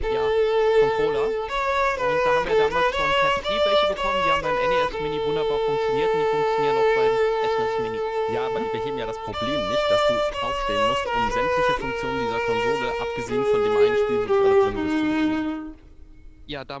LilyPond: \new Staff \with { instrumentName = "violin" } { \time 4/4 \tempo 4 = 122 a'2. cis''4 | b'4 a'8 b'8 cis''4 d''4 | cis''4 b'4 a'2~ | a'1~ |
a'2. d''4~ | d''4 cis''4. ais'8 b'4 | ais'2. gis'4~ | gis'4 g'4 dis'2 | }